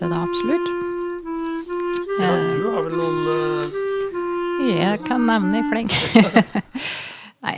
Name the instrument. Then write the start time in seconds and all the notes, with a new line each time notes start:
clarinet
0.00 F4
1.22 E4
1.66 F4
2.05 G4
2.89 F4
3.70 G4
4.11 F4
4.99 D#4
5.37 D4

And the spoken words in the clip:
jeg da absolutt. Ja, du har vel noen uh, Jeg kan nevne i fleng. Nei,